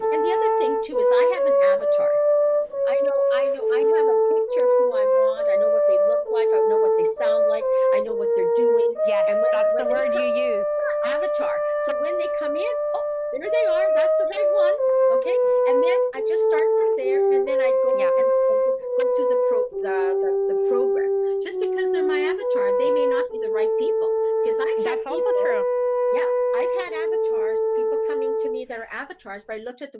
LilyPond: \new Staff \with { instrumentName = "horn" } { \time 4/4 \tempo 4 = 67 a'4 b'8 cis''8 d''4 cis''4 | a'4 b'8 c''8 d''4 a'4 | d''8 c''8 ais'4 dis''4 d''4~ | d''2. dis''4 |
d''8 c''8 b'4 a'4 g'8 c''8~ | c''4 b'4 g'2 | fis'4 b'4 a'2 | b'2 a'2 | }